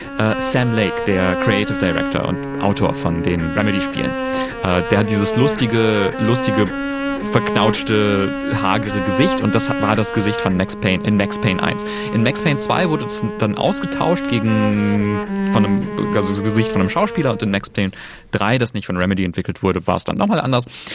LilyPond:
\new Staff \with { instrumentName = "cello" } { \time 4/4 \tempo 4 = 110 cis'8 c'8 ais4 c'4 cis'4 | cis2~ cis16 cis'4 c'8.~ | c'16 ais4 a4 ais4 c'8.~ | c'16 cis'4 gis4 cis'4.~ cis'16~ |
cis'16 c'4 cis'4 ais4 gis8.~ | gis1~ | gis4 cis'4. c'8 ais8 gis8 | g4 gis4 a4 ais4 | }